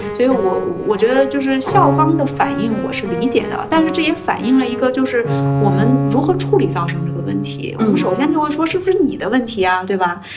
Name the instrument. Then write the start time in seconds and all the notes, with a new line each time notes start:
double bass
0.00 G#3
0.31 F#3
0.98 G#3
1.70 C#3
2.38 C#4
2.70 C4
3.05 A#3
3.40 G#3
3.74 F#3
4.41 G#3
5.25 C#3
7.98 F#3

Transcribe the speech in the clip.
所以我我觉得就是校方的反应我是理解的，但是这也反映了一个就是我们如何处理噪声这个问题。我们首先就会说是不是你的问题啊，对吧？